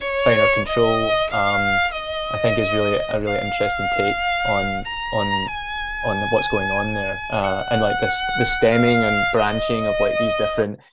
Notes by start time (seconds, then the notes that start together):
0.01 C#5
0.66 D#5
1.30 F5
1.91 D#5
3.26 F5
4.84 A#5
5.47 G#5
7.43 F#5
8.71 F5
9.36 D#5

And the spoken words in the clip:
finer control. Um, I think is really a really interesting take on on on what's going on there uh, and like this the stemming and branching of like these different